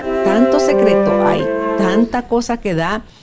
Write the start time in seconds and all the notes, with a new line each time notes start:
0.00 C4 E4 G4 E5
0.20 F4
0.37 G4 C5
0.70 G3 D5
1.05 F4 B4
1.37 A3 E4 A4 C5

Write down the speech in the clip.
tanto secreto, hay tanta cosa que da